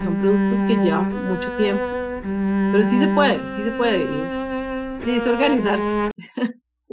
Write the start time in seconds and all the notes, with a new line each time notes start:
0.00 G3
1.11 B3
2.22 G3
3.33 C4
5.03 A#3
5.57 G#3